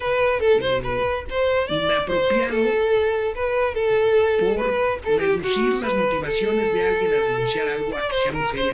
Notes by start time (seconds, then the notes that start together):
0.00 B4
0.40 A4
0.60 C5
0.83 B4
1.29 C5
1.67 D5
2.07 C5
2.50 A4
3.35 B4
3.74 A4
4.57 B4
5.04 A4
5.19 G4
5.43 F#4
5.82 B4
6.26 A4
7.91 D5
8.10 C5
8.33 A#4
8.56 C5